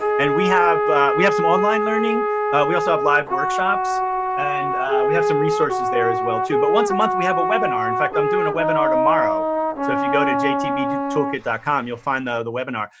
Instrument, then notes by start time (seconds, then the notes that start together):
trombone
0.00 G#4
3.29 F#4
4.88 G#4
5.69 F#4
6.50 G#4
6.89 F#4
8.13 G#4
8.54 D#4
9.76 C#4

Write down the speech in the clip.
and we have uh, we have some online learning. Uh, we also have live workshops, and uh, we have some resources there as well too. But once a month we have a webinar. In fact, I'm doing a webinar tomorrow. So if you go to jtbdtoolkit.com, you'll find the, the webinar.